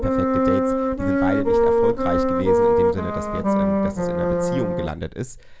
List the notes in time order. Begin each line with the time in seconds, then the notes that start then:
0.00 C4
0.96 C#4
1.44 A#3
1.96 C4
2.44 A#3
2.96 G#3
3.42 G3
3.95 F3